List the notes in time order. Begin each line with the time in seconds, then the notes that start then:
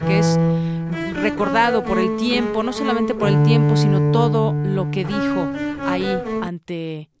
0.00 E3
0.93 E4
1.14 D4
1.39 C#4
1.61 B3
1.85 A3
2.32 G#3
2.75 A3
3.22 D3
5.10 C#4
5.54 D4
5.77 C#4
6.02 B3
6.24 A3